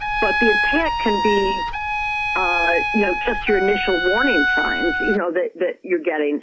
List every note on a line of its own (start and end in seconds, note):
0.00 0.85 G#5
0.85 1.72 A#5
1.72 3.46 G#5
3.46 5.17 F#5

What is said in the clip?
but the attack can be uh, you know, just your initial warning signs, you know, that, that you're getting.